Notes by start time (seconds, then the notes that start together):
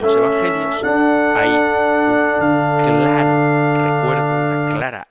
0.00 A3 C#4 A4 E5
0.82 D4 F#5
2.38 D3 F5